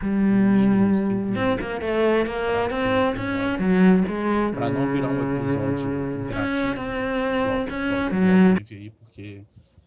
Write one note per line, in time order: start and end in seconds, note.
0.01 1.35 G3
1.35 1.57 C4
1.60 1.81 A#3
1.81 2.26 A3
2.26 2.70 A#3
2.70 3.15 C4
3.16 3.58 C#4
3.58 4.03 F#3
4.08 4.53 G#3
4.53 6.32 C#3
6.32 6.76 C#4
6.76 7.66 C4
7.69 8.11 C#4
8.11 8.56 F#3